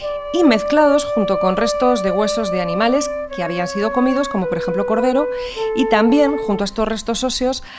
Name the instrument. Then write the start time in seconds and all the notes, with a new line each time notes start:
flute
0.00 D5
3.29 C#5
4.41 B4
5.55 A4